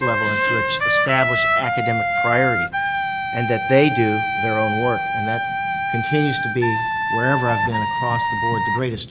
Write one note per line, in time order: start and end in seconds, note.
0.00 0.80 C5
0.80 1.07 D5
1.08 1.62 E5
1.62 2.70 F5
2.72 6.61 G5
6.61 7.69 A5
7.71 8.79 A#5